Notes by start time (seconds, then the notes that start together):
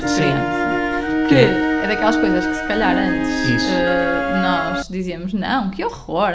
0.00 D4 F4 A#4 F5
1.00 D#4 F#5
2.79 C4 G#4
3.06 G#5
3.83 C#4 F5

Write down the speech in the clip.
de Sim. criança. Que é- é daquelas coisas que se calhar antes eh, nós dizíamos, não, que horror,